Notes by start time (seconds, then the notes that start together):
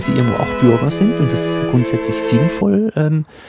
0.00 G#3 B3 B4 E5
0.87 E3 E4 G#4 D5
1.76 A3 A4 C5